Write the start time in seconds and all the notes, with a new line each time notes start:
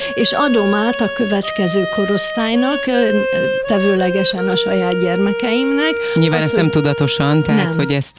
0.00 C#5
1.42 D#5
2.53 C#5
2.91 C5
3.63 C#5
3.97 C5
4.36 A#4